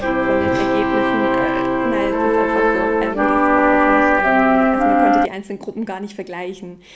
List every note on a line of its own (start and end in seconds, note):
0.00 2.10 C3
0.00 3.14 E4
0.00 2.11 G4
0.00 3.14 C5
2.10 3.15 A3
2.10 3.16 A4
3.14 4.21 B3
3.14 4.20 D4
3.14 5.25 G4
3.14 4.20 D5
4.22 4.75 C4
4.22 5.25 C4
4.22 4.75 E5
4.75 5.25 D4
4.75 5.25 F5